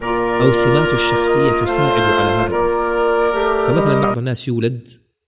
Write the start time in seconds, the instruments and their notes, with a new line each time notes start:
0.00 bassoon A#2, clarinet F4, oboe A#4, flute D5
0.83 bassoon A#3
1.25 flute D#5
1.65 bassoon A3, oboe C5, flute F5
2.51 bassoon A#3, oboe A#4, flute D5
3.32 bassoon A3, clarinet G4
3.74 bassoon G3, flute D#5